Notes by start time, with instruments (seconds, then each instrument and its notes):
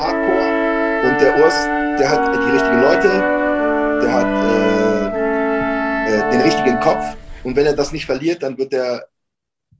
0.00 bassoon C#4, clarinet E4, oboe A4, flute E5
1.01 clarinet D4, bassoon D4, flute F#5
2.04 bassoon A#3, clarinet C#4, oboe F#4
2.54 flute E5
3.04 bassoon B3, clarinet D4, flute D5
3.58 bassoon A3
4.08 bassoon G3, oboe B4, flute E5
5.10 bassoon A3, clarinet C#4, oboe A4
6.11 bassoon D3, clarinet A3, flute F#5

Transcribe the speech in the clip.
Hardcore und der Urs, der hat die richtigen Leute, der hat äh, äh, den richtigen Kopf und wenn er das nicht verliert, dann wird er,